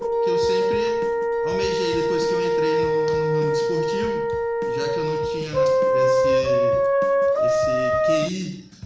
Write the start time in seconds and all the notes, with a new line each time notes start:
0.00 A#4
5.53 C5
6.44 C#5
7.35 D#5